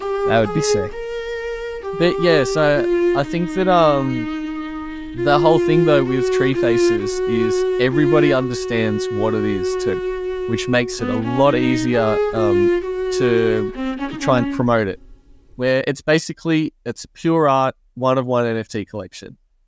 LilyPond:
\new Staff \with { instrumentName = "viola" } { \time 4/4 \tempo 4 = 131 g'4 gis'4 ais'2 | g'2 f'4 dis'4~ | dis'2.~ dis'16 f'8.~ | f'4~ f'16 fis'4 f'4 fis'8.~ |
fis'4~ fis'16 f'4 fis'4.~ fis'16~ | fis'1 | b8 cis'8 dis'4 gis'4 f'4 | fis'2 c'8 cis'16 dis'16 cis'4 | }